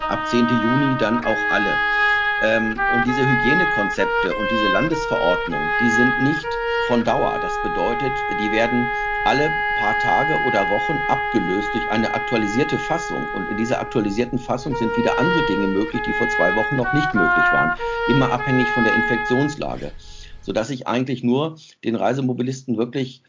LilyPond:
\new Staff \with { instrumentName = "oboe" } { \time 4/4 \tempo 4 = 98 dis'2 gis'2~ | gis'8 g'8 gis'4. ais'8 c''4 | ais'4 gis'4. ais'4 gis'8~ | gis'1~ |
gis'1~ | gis'1 | ais'2 gis'4. fis'8 | f'4 ais'4 gis'2 | }